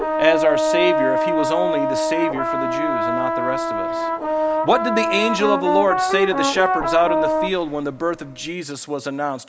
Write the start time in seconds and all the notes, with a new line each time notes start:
0.00 D#4
2.37 E4
4.21 D#4
4.70 E4
5.39 C#4
5.63 D4
5.88 F#4
6.10 G4
6.32 C#4
6.57 F#4
6.82 E4
7.05 D#4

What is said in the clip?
as our Savior if he was only the Savior for the Jews and not the rest of us? What did the angel of the Lord say to the shepherds out in the field when the birth of Jesus was announced?